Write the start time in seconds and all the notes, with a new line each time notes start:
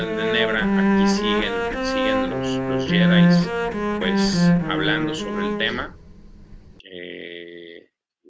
0.00 A3
0.60 G3
1.17 G#3
1.42 A#3
1.73 C4
2.28 C3
2.88 F3
3.43 A#3
3.72 G#3
4.03 G3
4.32 F3
4.60 D#3
5.17 G#3